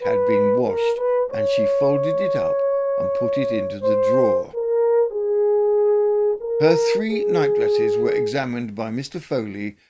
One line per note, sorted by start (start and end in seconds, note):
0.00 0.64 B4
0.65 0.97 A#4
0.97 1.29 B4
1.29 3.81 C#5
3.81 4.44 C5
4.53 5.10 A#4
5.10 6.37 G#4
6.40 7.04 A#4
7.08 8.35 G#4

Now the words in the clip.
had been washed, and she folded it up and put it into the drawer. Her three nightdresses were examined by Mr. Foley,